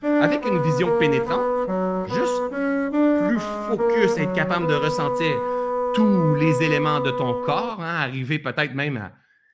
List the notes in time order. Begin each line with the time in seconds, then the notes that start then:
0.02 D4
0.41 B3
0.84 A#3
1.25 B3
1.66 F#3
2.08 B3
2.50 C#4
2.91 D4
3.33 G#3
3.77 A#3
4.16 F#3
4.59 B3